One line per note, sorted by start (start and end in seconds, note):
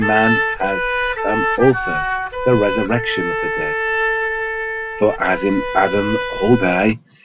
0.00 0.56 A4
0.59 1.15 B4
1.15 1.59 A4
1.59 1.72 G4
1.72 2.29 F#4
2.32 2.88 B4
2.88 5.19 A4
5.20 6.93 B4